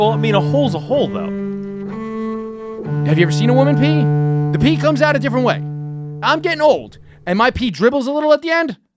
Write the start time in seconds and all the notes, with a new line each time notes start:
0.00 D3
0.95 G3
1.91 A3
2.86 D3